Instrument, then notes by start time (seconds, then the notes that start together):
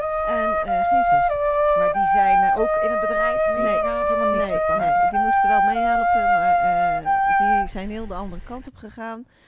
flute
0.00 D#5
0.66 F5
1.29 D5
1.93 G5
2.56 D#5
3.82 D5
4.48 D#5
4.79 F5
5.12 G5
5.74 F5
7.04 G5